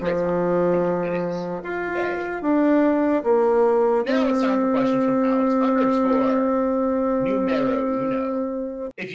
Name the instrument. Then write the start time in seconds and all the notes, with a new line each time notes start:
bassoon
0.00 F3
1.63 F4
2.42 D4
3.23 A#3
4.04 C4